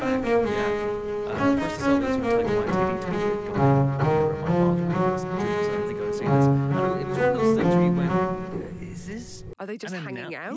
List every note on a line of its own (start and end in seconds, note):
0.00 0.22 C4
0.23 0.44 A#3
0.44 1.34 G#3
1.38 1.57 C#4
1.57 1.79 D#4
1.80 2.01 C#4
2.01 2.22 C4
2.22 2.44 A#3
2.46 2.68 G#3
2.70 3.11 F#3
3.11 3.56 G#3
3.56 4.01 C#3
4.02 4.47 D#3
4.47 4.92 F3
4.92 5.37 F#3
5.37 6.26 G#3
6.26 6.71 C#3
6.71 7.16 F#3
7.17 7.37 B3
7.37 7.59 A3
7.62 8.07 F3
8.08 8.53 F#3